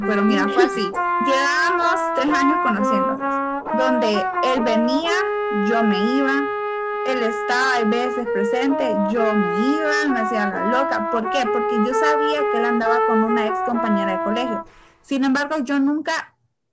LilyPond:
\new Staff \with { instrumentName = "trombone" } { \time 4/4 \tempo 4 = 131 g'2 f'2 | e'4 f'4 c'4 cis'4 | dis'4 fis'8 f'8 dis'4 gis'4~ | gis'1~ |
gis'2 ais'4 dis'4 | gis'2 fis'4 e'4~ | e'8 fis'8 gis'4 a'4 gis'4 | a'4 gis'8 fis'8 e'2 | }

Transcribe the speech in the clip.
Pero mira, fue así. Llevábamos tres años conociéndonos, donde él venía, yo me iba, él estaba a veces presente, yo me iba, me hacía la loca. ¿Por qué? Porque yo sabía que él andaba con una ex compañera de colegio. Sin embargo, yo nunca